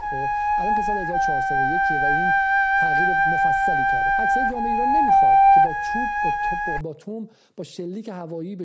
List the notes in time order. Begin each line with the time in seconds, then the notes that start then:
0.00 G#5
1.12 G5
4.53 G#5
5.09 G5
5.65 G#5